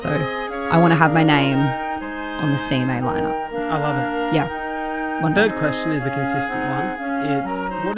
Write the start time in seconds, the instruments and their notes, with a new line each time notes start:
0.00 bassoon C4, clarinet G#4, oboe D#5, flute G#5
0.48 bassoon C#4, oboe C#5, flute F5
1.01 bassoon D4, oboe A#4
1.27 clarinet F4
1.49 bassoon D#4, clarinet D#4, flute G5
1.99 bassoon G#3, oboe C5, flute G#5
3.00 bassoon D#3, oboe A#4, flute G5
3.49 bassoon A#3, clarinet D4, flute F5
4.46 clarinet D#4, bassoon D#4, flute G5
5.45 bassoon C4, oboe G#4, flute D#5
5.97 bassoon C#4, clarinet C#4, flute F5
6.47 bassoon C4, clarinet D#4, flute F#5
6.97 clarinet C#4, bassoon C#4, flute F5
7.43 bassoon F#3, oboe A#4, flute A#5
7.69 clarinet D#4, oboe C5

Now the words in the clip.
So I want to have my name on the CMA lineup. I love it. Yeah. One day. Third question is a consistent one. It's what